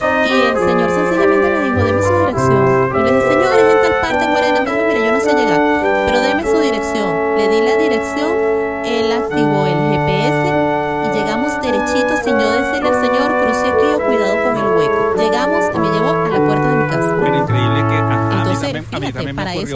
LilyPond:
<<
  \new Staff \with { instrumentName = "trumpet" } { \time 4/4 \tempo 4 = 103 dis''4 d''2. | c''4 e''4 fis''4 g''4 | e''4 fis''4 g''4 e''4~ | e''1 |
fis''1 | gis''4 fis''4 d''2 | e''4 cis''4 d''4 cis''4 | b'2 a'2 | }
  \new Staff \with { instrumentName = "horn" } { \time 4/4 d''8 c''2~ c''8 b'4 | g'4 c''2 b'4 | a'2 b'4 a'4~ | a'1~ |
a'1 | b'4 cis''4 b'2~ | b'4 a'4. gis'8 a'4~ | a'4 gis'4 e'2 | }
  \new Staff \with { instrumentName = "trombone" } { \time 4/4 dis'8 g'8 gis'4 g'4. f'8 | e'4 g'4 a'4 d'4 | e'4 d'2 cis'4~ | cis'1 |
d'1~ | d'4 cis'4 fis'2 | e'2 d'4 e'4 | fis'4 e'8 d'8 cis'2 | }
  \new Staff \with { instrumentName = "tuba" } { \time 4/4 c'4 f4 g4 g,4 | c4 c'8 b8 a4 b4 | cis'4 d'4 g4 a4~ | a1 |
d2 d'4 cis'4 | b4 ais4 b4. a8 | gis4 a8 gis8 fis4 e4 | d4 e4 a,2 | }
>>